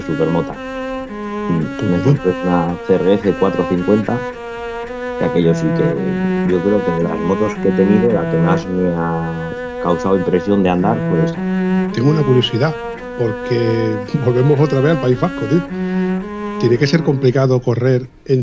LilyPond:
\new Staff \with { instrumentName = "cello" } { \time 4/4 \tempo 4 = 111 cis'4 c'4 gis4 cis'4 | c'4 ais4 c'4 cis'8 b8 | ais4 b4 e4 fis4 | b4 gis4 fis4 e4 |
b1 | e4 fis4 gis4 ais4 | b2 ais4 c'4 | cis'4 fis4 gis4 cis4 | }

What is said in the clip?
Supermota. Mm, me compré una CRF 450 aquello sí que yo creo que de las motos que he tenido, la que más me ha causado impresión de andar fue esa. Tengo una curiosidad, porque volvemos otra vez al País Vasco. Tiene que ser complicado correr en